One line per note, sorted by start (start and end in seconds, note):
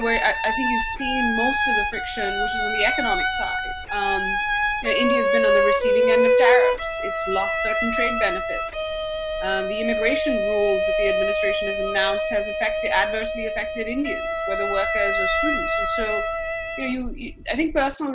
0.00 0.97 A5
0.99 1.92 G#5
1.92 3.86 F#5
3.88 4.84 G#5
4.84 5.81 C#5
5.81 6.77 B4
6.78 8.71 E5
8.72 14.04 D#5
14.04 16.94 E5